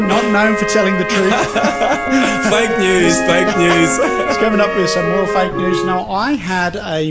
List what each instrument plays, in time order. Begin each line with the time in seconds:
0.00 tuba G#3, viola G#4, trumpet C5 D#5
1.52 tuba C#4, trumpet C#5 F5
2.05 tuba C4
2.49 tuba A#3, viola A#4, trumpet F#5
3.00 tuba C4, viola G#4, trumpet D#5 G#5
3.50 tuba C#4, trumpet C#5 F5
3.77 tuba C4
4.01 tuba A#3, viola F#4, trumpet F#5
4.26 tuba G#3, viola G#4, trumpet F5
4.49 tuba F#3, viola A#4, trumpet D#5
5.00 tuba G#3, viola G#4
5.27 trumpet C5
5.36 viola F#4
5.51 tuba C#3, viola F4, trumpet G#4 C#5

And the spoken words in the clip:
not known for telling the truth, fake news, fake news. is coming up with some more fake news. Now, I had a